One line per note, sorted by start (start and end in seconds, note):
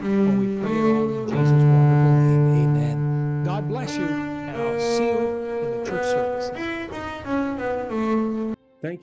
0.00 0.64 G3
0.64 1.32 A3
1.34 3.86 D3
3.86 4.53 D4
4.53 5.88 A#3
5.89 6.55 B3
6.55 6.89 E4
6.91 7.25 D#4
7.25 7.57 C#4
7.57 7.89 B3
7.89 8.54 A3